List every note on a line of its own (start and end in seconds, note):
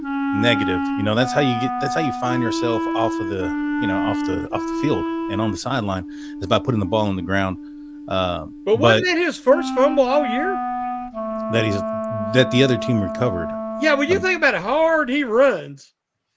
0.00 1.11 C#4
1.15 2.25 B3
2.25 3.36 E4
3.36 4.47 D4
4.49 5.58 E4
5.58 9.45 D4
9.45 10.01 C4
10.02 11.12 B3
11.12 14.45 A3